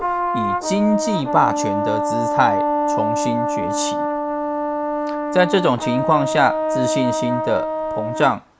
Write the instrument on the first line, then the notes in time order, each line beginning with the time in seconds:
trombone
0.00 F4
0.62 D#4
1.23 D4
5.79 D#4